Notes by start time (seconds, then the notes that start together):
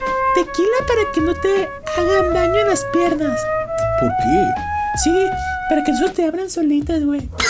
0.00 C5
0.46 C#5
1.82 D#5
2.28 E5
2.71 C#5
3.20 D#5
3.66 E5
4.09 F#5
4.54 G#5
4.99 F#5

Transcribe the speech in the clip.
Tequila para que no te hagan daño en las piernas. ¿Por qué? Sí, para que no se te abran solitas, güey.